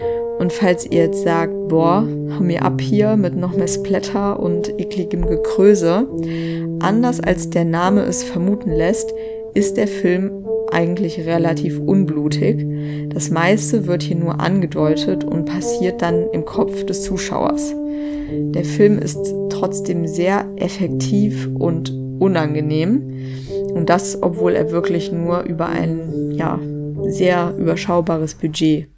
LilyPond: \new Staff \with { instrumentName = "tuba" } { \time 4/4 \tempo 4 = 69 ais4 g4 d4 c4 | g4 gis4 a4 e4~ | e4 b4 a4 g4 | a4 d2.~ |
d4 d'4 ais8 a8 g4 | d'4 d4 g2 | c2. g4 | a8 g8 fis8 e8 d4 g4 | }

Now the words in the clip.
Und falls ihr jetzt sagt, boah, hau mir ab hier mit noch mehr Splatter und ekligem Gekröse, anders als der Name es vermuten lässt, ist der Film eigentlich relativ unblutig. Das meiste wird hier nur angedeutet und passiert dann im Kopf des Zuschauers. Der Film ist trotzdem sehr effektiv und unangenehm. Und das, obwohl er wirklich nur über ein ja, sehr überschaubares Budget